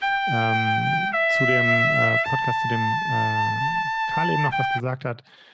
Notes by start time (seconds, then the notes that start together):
0.01 G5
1.13 E5
2.24 A5
4.51 G5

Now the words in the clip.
Ähm, zu dem äh, Podcast, zu dem äh, Karl eben noch was gesagt hat,